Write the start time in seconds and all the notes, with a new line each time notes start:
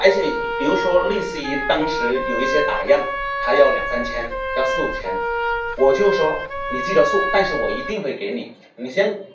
0.00 A#4
1.42 G#4
1.79 A#4
2.13 C5
2.85 C#5
4.29 C5
5.03 A#4
5.78 C5
6.49 C#5